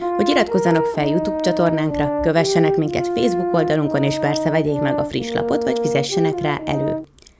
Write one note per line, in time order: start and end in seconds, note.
0.00 0.47 F4
0.47 0.94 A#4
0.94 1.86 D#4
1.86 2.33 D4
2.35 2.81 G4
2.81 3.75 F4
3.75 4.65 D#4
4.65 5.12 D4
5.16 6.09 A#3
6.09 6.32 G4
6.32 6.55 F4
6.56 7.03 D#4